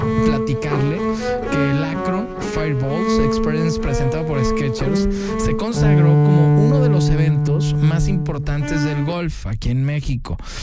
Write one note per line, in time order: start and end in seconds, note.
0.00 0.71 A3
0.74 0.97 G#3
0.97 1.19 A3
1.19 1.43 B3
1.46 1.92 C#4
1.92 2.40 F#3
2.42 2.88 G#3
2.88 3.84 A3
3.85 4.32 A#3
4.32 4.80 A3
4.82 5.27 G3
5.27 5.74 A3
5.74 8.61 D3
8.61 9.09 D4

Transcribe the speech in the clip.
platicarle que el Akron Fireballs Experience presentado por Sketchers se consagró como uno de los eventos más importantes del golf aquí en México.